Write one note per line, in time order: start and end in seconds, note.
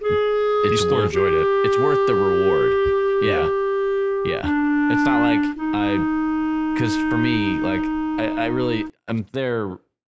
0.00 1.11 G#4
1.12 4.42 G4
4.42 5.54 D4
5.55 8.88 D#4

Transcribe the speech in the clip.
you it's still worth enjoyed it. it's worth the reward. Yeah. Yeah. It's not like I, because for me, like, I, I really, I'm there